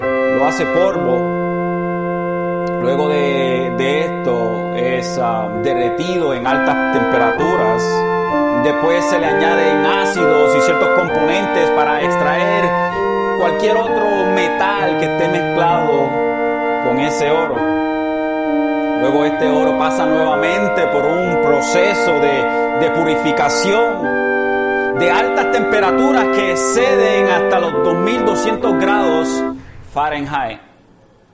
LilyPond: <<
  \new Staff \with { instrumentName = "trumpet" } { \time 4/4 \tempo 4 = 65 e''4 f''2.~ | f''2. g''4 | a''2 g''4 f''4 | g''4 a''4 ais''4 gis''4 |
g''4 f''2 g''4~ | g''2 f''2~ | f''2 g''4 f''4 | e''4 d''4 a'4 g'4 | }
  \new Staff \with { instrumentName = "horn" } { \time 4/4 c''1~ | c''2.~ c''8 ais'8 | a'4 d''4 ais'4 c''4 | ais'4 c''4 ais'2~ |
ais'1~ | ais'4 c''2 ais'4~ | ais'2 g'2~ | g'2 f'4 e'4 | }
  \new Staff \with { instrumentName = "trombone" } { \time 4/4 g'4 a'2.~ | a'2. e'4 | f'2 d'4 c'4 | d'4 f'4. dis'8 d'4 |
dis'4 d'2 dis'4~ | dis'2. d'4~ | d'1 | c'4 b4 c'8 d'8 e'4 | }
  \new Staff \with { instrumentName = "tuba" } { \time 4/4 c'4 f2.~ | f2 f'4 c'4 | f4 d'4 g4 a4 | ais4 f4 g4 ais4 |
dis4 ais2 dis'4 | d'4 c'4 gis4 ais4~ | ais2 b2 | c'4 g4 a8 b8 c'4 | }
>>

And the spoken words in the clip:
lo hace polvo. Luego de, esto es uh, derretido en altas temperaturas. Después se le añaden ácidos y ciertos componentes para extraer cualquier otro metal que esté mezclado con ese oro. Luego este oro pasa nuevamente por un proceso de, de, purificación, de altas temperaturas que exceden hasta los 2200 grados Fahrenheit.